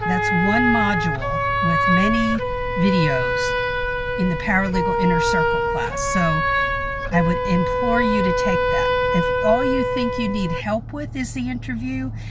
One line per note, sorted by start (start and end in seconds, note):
0.00 1.18 G#4
1.20 2.38 C#5
2.38 4.73 B4
4.73 5.90 A#4
5.90 7.07 C#5
7.11 10.61 B4